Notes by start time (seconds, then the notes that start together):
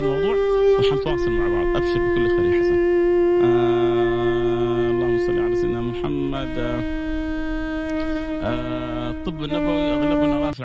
0.00 G4
1.05 F4
6.33 D#4
9.48 D4